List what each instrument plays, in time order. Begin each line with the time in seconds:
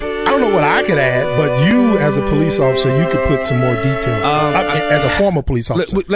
0.00 cello D4, viola F#4, violin A4 D5
0.88 cello B3, violin B4
1.74 cello G3, viola G4
2.60 cello C4, violin C5 E5
3.45 cello C#4, viola A4, violin E5
4.33 cello D4, violin D5 F5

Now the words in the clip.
I don't know what I could add, but you as a police officer, you could put some more detail. Um, I I- as a former police officer, Let, officer.